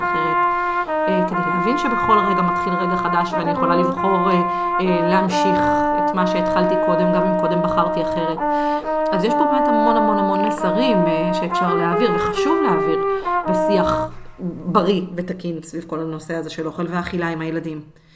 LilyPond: \new Staff \with { instrumentName = "trombone" } { \time 4/4 \tempo 4 = 136 f'2 dis'4 f'4~ | f'2.~ f'8 dis'16 d'16 | c'4 f'2 dis'4 | d'2 dis'2~ |
dis'2. d'4 | dis'4 d'2. | dis'2 f'8 g'8 gis'4 | g'2 f'8 dis'4. | }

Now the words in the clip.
אחרת. אה, כדי להבין שבכל רגע מתחיל רגע חדש ואני יכולה לבחור אה, אה, להמשיך את מה שהתחלתי קודם, גם אם קודם בחרתי אחרת. אז יש פה באמת המון המון המון מסרים שאפשר להעביר, וחשוב להעביר בשיח בריא ותקין סביב כל הנושא הזה של אוכל ואכילה עם הילדים.